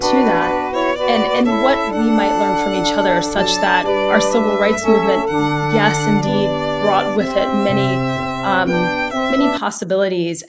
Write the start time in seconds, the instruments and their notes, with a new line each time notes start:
0.00 tuba B3, saxophone D4 F#4, violin B4
0.71 saxophone E4, violin C#5
0.95 saxophone F#4 B4, violin D5
1.43 tuba C#4, saxophone E4 A4, violin E5
1.89 tuba D4, saxophone D4, violin F#5
3.35 tuba F#3, violin A5
3.82 tuba G3, saxophone B4, violin D5
4.32 violin E5
4.79 tuba A3, saxophone C#4 A4
5.26 tuba D3, saxophone D4, violin F#5
6.22 tuba B3, saxophone G4, violin D5
7.18 tuba C4, saxophone C4, violin E5
7.68 tuba C3
8.16 tuba C4
8.66 tuba B3, saxophone D4, violin G5
9.10 saxophone C4, tuba C4, violin E5
9.35 tuba B3, saxophone D4